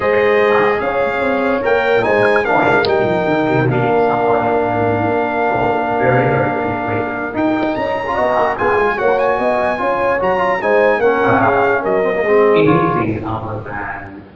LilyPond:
<<
  \new Staff \with { instrumentName = "trumpet" } { \time 4/4 \tempo 4 = 147 dis''2 f''2 | g''4 gis''4 f''4 g''4~ | g''4 f''2.~ | f''1~ |
f''2 g''4 ais''4~ | ais''4 gis''4 fis''8 gis''4.~ | gis''4 ais''4 gis''4 fis''4 | f''4 dis''2 cis''4 | }
  \new Staff \with { instrumentName = "horn" } { \time 4/4 c''2 cis''2~ | cis''4 c''4 ais'2~ | ais'1~ | ais'1~ |
ais'2.~ ais'8. cis''16 | dis''4 gis'4 cis''4 dis''4 | cis''2 c''4 ais'4 | gis'4 ais'4 gis'2 | }
  \new Staff \with { instrumentName = "trombone" } { \time 4/4 gis'1 | ais'4 dis'4 d'4 dis'4~ | dis'4 d'2.~ | d'1~ |
d'2 dis'4.~ dis'16 f'16 | fis'4 f'4 fis'2 | f'4 fis'8 f'8 dis'4 cis'4~ | cis'4. c'16 ais16 c'4 f'4 | }
  \new Staff \with { instrumentName = "tuba" } { \time 4/4 gis2 cis'4 c'4 | ais4 gis4 ais8 gis8 g8 f8 | dis4 ais2.~ | ais1~ |
ais2 dis'4 cis'4 | b8 ais8 b8 gis8 ais4 b4 | cis'4 fis4 gis4 ais8 c'8 | cis'4 fis4 gis4 cis4 | }
>>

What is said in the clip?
extremely nice man, to the point, he's clearly somebody who thought very, very deeply and rigorously about how this mosque was going to be built. Uh, anything other than